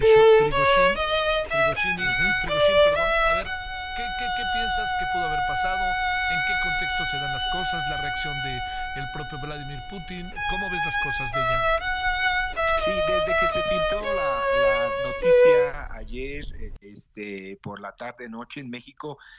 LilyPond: \new Staff \with { instrumentName = "violin" } { \time 4/4 \tempo 4 = 122 a'4 cis''4 dis''4 e''8 gis''8 | fis''4 d''4 e''4 fis''4~ | fis''1~ | fis''1~ |
fis''1~ | fis''4 gis''2 e''4 | fis''4. e''8 dis''4 e''8 dis''8~ | dis''8 cis''2~ cis''8 b'4 | }